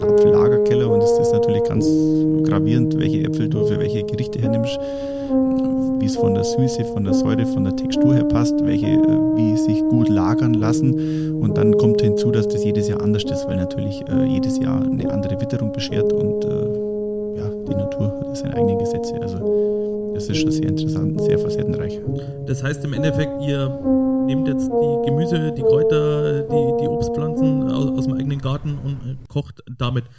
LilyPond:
\new Staff \with { instrumentName = "tuba" } { \time 4/4 \tempo 4 = 68 gis4 ais4 dis2 | gis4 cis'4 c'4 ais4 | c'4 d'4 dis'2 | dis4 gis2 cis'4 |
c'4 cis'4 gis2 | cis'4 ais4 gis4 dis4 | gis4 cis4 cis'4 c'4 | ais4 a4 ais4 c'4 | }